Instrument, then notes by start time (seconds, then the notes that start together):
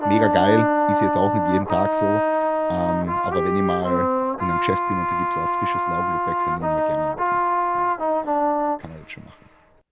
trombone
0.00 D4
1.68 D#4
3.07 F4
3.31 G4
3.83 C4
4.39 F4
6.61 D#4
7.18 F4
7.98 D#4
8.25 D4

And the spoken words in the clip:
mega geil. Ist jetzt auch nicht jeden Tag so. Ähm, aber wenn ich mal in einem Geschäft bin und da gibt es ein frisches Laugengebäck, dann nehme ich mir gerne mal eins mit. Ja, das kann man jetzt schon machen.